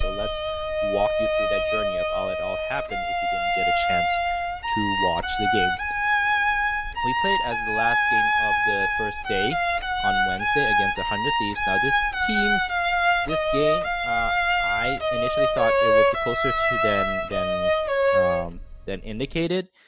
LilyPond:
\new Staff \with { instrumentName = "violin" } { \time 4/4 \tempo 4 = 104 dis''1~ | dis''4 f''2. | ais''4 fis''4 gis''2 | ais''4 gis''2. |
fis''8 f''8 fis''4 gis''4 ais''4 | gis''4 fis''4 f''4 dis''4 | f''2 dis''4 cis''4 | e''2 dis''4 cis''4 | }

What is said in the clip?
So let's walk you through that journey of how it all happened if you didn't get a chance to watch the games. We played as the last game of the first day on Wednesday against 100 Thieves. Now, this team, this game, uh, I initially thought it would be closer to than than um, than indicated.